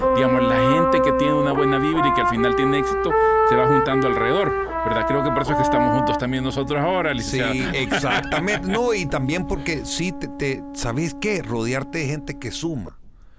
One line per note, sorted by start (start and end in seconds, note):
0.00 1.54 C4
1.55 1.94 G4
1.96 2.35 F4
2.35 3.09 G4
3.09 3.87 A4
3.89 4.67 G4
4.68 5.46 E4
5.49 6.22 D4
6.22 12.84 C#4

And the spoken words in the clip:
Digamos, la gente que tiene una buena vibra y que al final tiene éxito se va juntando alrededor, ¿verdad? Creo que por eso es que estamos juntos también nosotros ahora, Sí, exactamente. no, y también porque sí, te, te ¿sabéis qué? Rodearte de gente que suma.